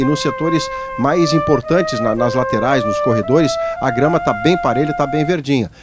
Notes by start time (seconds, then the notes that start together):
0.00 C5
1.08 D5
1.62 D#5
2.17 C5
2.68 D5
3.22 E5
3.75 F5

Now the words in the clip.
e nos setores mais importantes, na, nas laterais, nos corredores, a grama está bem parelha, está bem verdinha.